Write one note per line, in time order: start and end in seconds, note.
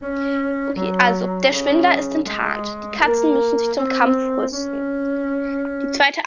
0.01 0.75 C#4
0.75 1.49 F#3
1.49 2.24 C#3
2.24 2.99 G#3
3.04 3.76 A#3
3.76 4.50 C4
4.50 6.00 C#4